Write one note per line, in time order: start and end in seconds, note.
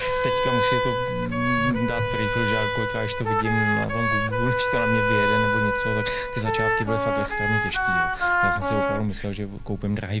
0.00 1.29 B4
1.30 1.73 C#5
1.74 3.24 B4
3.24 3.43 A4
3.43 3.86 G#4
3.88 4.30 C#5
4.30 6.44 B4
6.44 6.85 A4
6.85 7.28 C#4
7.29 7.72 G#4
7.73 8.16 F#4
8.19 8.59 F4
8.59 9.02 C#4